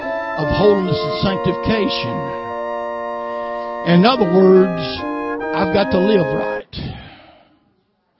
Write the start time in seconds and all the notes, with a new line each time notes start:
0.00 C#4 E4 E5 A5
0.41 D4 F4 D5
0.62 A#5
0.82 A3 D#5 C6
1.22 A#3 C#5 A#5
2.48 D5
4.12 D#4 G4 D#5
4.34 D4
4.54 C4 G#5
4.96 D4 F4 A#4
5.39 D#4 G5
5.78 C4 C5 G#5
6.21 G#3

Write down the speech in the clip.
of holiness and sanctification. In other words, I've got to live right.